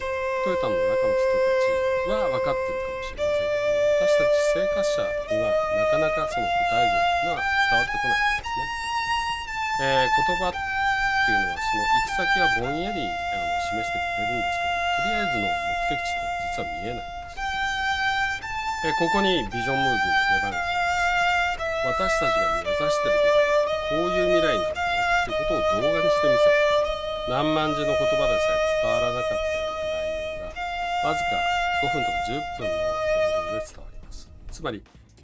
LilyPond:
\new Staff \with { instrumentName = "violin" } { \time 4/4 \tempo 4 = 57 c''2. d''4~ | d''4 dis''4 f''4 g''8 gis''8 | ais''4 a''4 g''4 a''8 g''8 | f''1~ |
f''8 g''4 a''4 g''4 f''8~ | f''8 e''4 d''4 dis''4 f''8 | dis''8 d''4 dis''2~ dis''8~ | dis''4 f''2 dis''4 | }